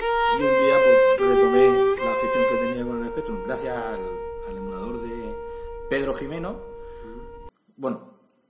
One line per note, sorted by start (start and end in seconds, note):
0.00 0.39 A#4
0.39 1.17 C5
1.17 1.96 G4
1.97 2.76 C5
2.76 7.49 A#4